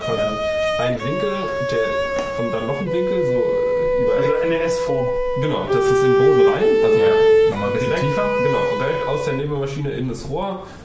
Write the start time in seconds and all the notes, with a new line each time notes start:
0.00 D#5
0.98 C#5
2.86 B4
5.67 G4
6.59 A4
7.54 B4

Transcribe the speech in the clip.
quasi Ja. ein Winkel, der und dann noch ein Winkel, so äh, über Also NS-Form. Genau, das ist in den Boden rein. Also Ja, nochmal ein bisschen direkt, tiefer. Genau, direkt aus der Nebelmaschine in das Rohr,